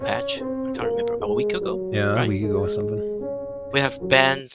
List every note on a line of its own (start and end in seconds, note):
0.00 0.39 C#4
0.39 0.79 C4
0.81 1.20 A#3
1.20 1.60 G#3
1.61 2.41 F#3
2.41 3.20 G#3
3.20 4.00 C#4
4.01 4.40 F#3